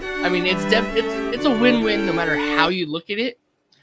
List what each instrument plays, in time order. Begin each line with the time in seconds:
0.00 cello D4, viola D4, violin F#4 F#5
0.46 cello G3, violin B4 E5
0.89 cello A3, viola C#4, violin A4
1.13 violin G4
1.35 cello D3, viola D4, violin F#4 D5
1.78 cello C#4, viola E4, violin A4 G5
2.23 cello D4, viola D4, violin F#5